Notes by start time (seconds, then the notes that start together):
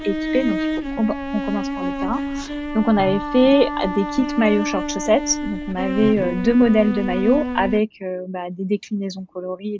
0.00 D#4
0.82 C#4
2.47 D4
5.75 C4
6.17 B3